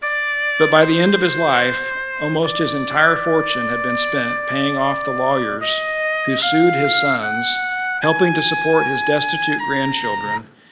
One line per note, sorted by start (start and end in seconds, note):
0.02 0.81 D5
0.81 2.41 C5
2.43 5.60 D5
5.60 6.40 D#5
6.41 7.21 F5
7.21 8.01 F#5
8.01 9.59 G#5
9.59 10.39 A#5